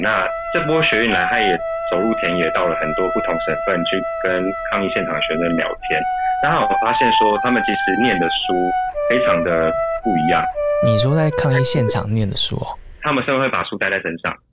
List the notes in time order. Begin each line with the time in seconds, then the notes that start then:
0.00 E5
1.06 F#5
1.56 E5
5.79 F#5
6.58 G5
6.84 A5
7.34 G5
8.40 F#5
8.93 D5
9.47 E5
10.00 F#5
10.54 D5
11.06 C#5
11.30 B4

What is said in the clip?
那这波学运来，他也走入田野，到了很多不同省份去跟抗议现场学生聊天。然后我发现说，他们其实念的书非常的不一样。你说在抗议现场念的书，他们甚至会把书带在身上，